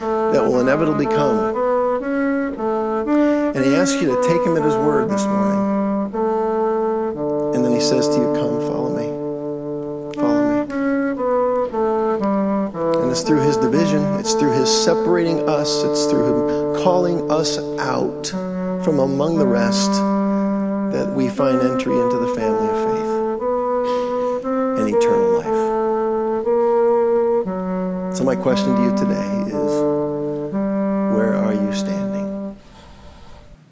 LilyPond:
\new Staff \with { instrumentName = "bassoon" } { \time 4/4 \tempo 4 = 59 a8 gis8 a8 b8 cis'8 a8 d'8 cis'8 | b8 a8 g4 a4 d4~ | d2 d'8 cis'8 b8 a8 | g8 e8 a8 g8 a4 d4~ |
d2 fis4 g4~ | g4 c'8 b8 a4 b4 | c'8 ais8 a4 ais4 fis4 | g4 d4 g2 | }